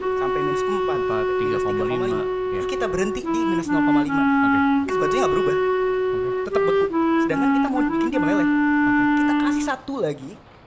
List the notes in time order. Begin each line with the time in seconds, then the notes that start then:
0.00 F#4
3.22 E4
3.64 D4
4.05 C#4
4.85 F#4
6.49 G4
6.89 E4
7.29 C#4
7.72 D4
7.89 E4
8.10 D4